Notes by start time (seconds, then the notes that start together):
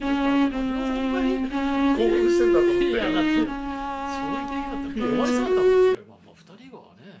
0.00 C#4
0.51 C4
1.51 C#4
1.97 F4
3.00 D#4
3.46 C#4
4.99 B3
5.45 F#4